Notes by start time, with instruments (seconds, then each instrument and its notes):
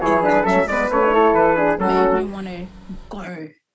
0.00 bassoon E3, horn E4, flute G#4, trumpet C#5
0.22 horn D4, trumpet B4
0.42 bassoon F#3, horn C#4, flute A4, trumpet E5
0.66 bassoon G#3, horn B3, flute B4, trumpet D5
0.89 bassoon A3, horn C#4, trumpet C#5
1.05 horn D4
1.12 horn E4, flute A4
1.33 bassoon E3, trumpet B4
1.55 horn D4, flute G#4
1.77 bassoon F#3, horn C#4, flute F#4, trumpet A4